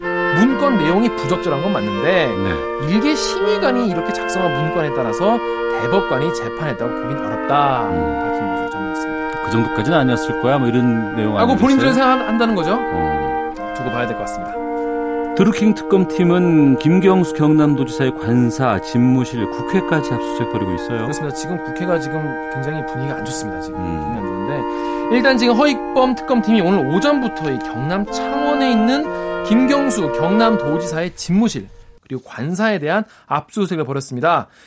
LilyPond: <<
  \new Staff \with { instrumentName = "flute" } { \time 4/4 \tempo 4 = 62 c''2 d''4. dis''8 | f''4 d''2 dis''4 | f''4 g''2. | gis''4 g''4 f''2 |
g''1 | ais''4. gis''8 g''2~ | g''8 gis''8 ais''4. gis''8 g''4~ | g''4 f''4 dis''4 d''4 | }
  \new Staff \with { instrumentName = "oboe" } { \time 4/4 a'8 ais'8 c''2 ais'4 | c''4 ais'2~ ais'8 a'8 | ais'1 | c''4 g'4 c''4 ais'4~ |
ais'1~ | ais'1~ | ais'1~ | ais'4 c''4 ais'8 a'8 ais'4 | }
  \new Staff \with { instrumentName = "clarinet" } { \time 4/4 f'2. g'4 | f'2. dis'4 | d'4 dis'2.~ | dis'2. d'4 |
dis'1 | f'2 dis'2~ | dis'4 f'2 dis'4~ | dis'4 c'4 f'2 | }
  \new Staff \with { instrumentName = "bassoon" } { \time 4/4 f8 g8 a8 f8 ais4 a8 g8 | a4 ais2 c'4 | ais4 dis'4 dis4 dis'8 d'8 | c'4 ais4 gis4 ais4 |
dis2. dis'4 | d'2 dis'2~ | dis'4 d'2 dis'4~ | dis'4 a4 f4 ais4 | }
>>